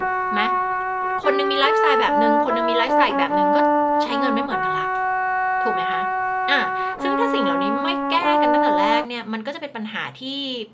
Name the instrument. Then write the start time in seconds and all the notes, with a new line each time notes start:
trombone
0.00 F#4
1.23 G4
1.63 A4
2.06 D4
2.47 E4
2.87 D4
3.10 C#4
3.28 D4
4.08 C#4
4.51 F#4
6.98 C#4
8.23 D4